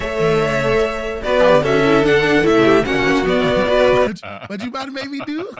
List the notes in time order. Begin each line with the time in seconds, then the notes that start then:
0.00 A3 A4 C#5 E5
1.22 B3 F#4 B4 D5
1.42 G4
1.62 C#4 F#4 A4 E5
1.84 E4
2.04 D4 F#5
2.42 A3 E4 E5
2.64 G4
2.83 A#3 C#4 F#4 F#5
3.24 B3 D5
3.67 F#4 B4